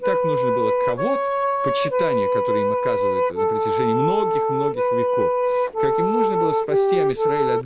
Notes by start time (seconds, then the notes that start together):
0.00 B4
0.95 C#5
1.89 B4
3.33 A4
4.74 B4
5.74 A4
6.66 G4
7.14 A4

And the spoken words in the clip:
так нужно было кого-то, почитание, которое им оказывают на протяжении многих-многих веков, как им нужно было спасти Амисраиль от